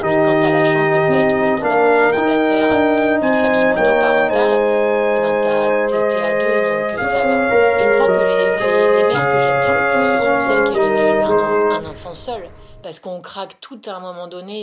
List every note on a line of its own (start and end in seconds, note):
0.00 1.07 D#3
0.00 1.60 D#4
0.00 1.61 G4
0.00 1.63 D#5
1.07 1.61 C4
1.60 2.16 A#3
1.60 2.14 D4
1.60 3.21 A#4
1.60 2.12 F5
2.12 5.91 D#4
2.12 2.70 D#4
2.12 3.19 G5
2.70 3.21 D4
3.21 3.74 C4
3.21 3.75 C5
3.21 3.75 G#5
3.76 4.29 A#3
3.76 4.29 C#5
3.76 4.29 G5
4.29 6.97 G#3
4.29 6.97 C5
4.29 5.90 G#5
5.91 7.50 G#4
5.91 6.97 D#5
6.97 7.22 C#4
6.97 8.60 C#5
6.97 8.04 F5
7.22 7.49 C4
7.50 7.78 A#3
7.50 8.57 A#4
7.79 8.05 G#3
8.05 8.59 F#3
8.05 9.13 D#5
8.59 9.12 G#3
8.59 10.20 G#4
8.59 9.14 C5
9.12 9.66 C#3
9.12 10.45 C#5
9.12 10.73 F5
9.66 9.93 C#4
9.93 10.19 C4
10.19 10.46 A#3
10.19 10.76 C#4
10.45 10.72 G#3
10.45 10.72 C5
10.72 11.26 G3
10.72 11.83 D#4
10.72 11.24 A#4
10.72 11.27 D#5
11.24 11.81 G#3
11.24 11.78 G#4
11.24 11.83 C5